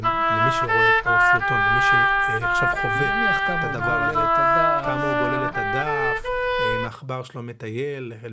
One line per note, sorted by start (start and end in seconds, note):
0.03 0.67 E4
0.67 1.02 A4
1.05 1.39 F4
1.39 2.40 G4
2.40 2.74 F4
2.74 3.78 G4
3.78 4.12 F4
4.13 4.82 E4
4.82 5.51 D4
5.53 5.85 G4
5.85 6.19 A4
6.24 6.88 B4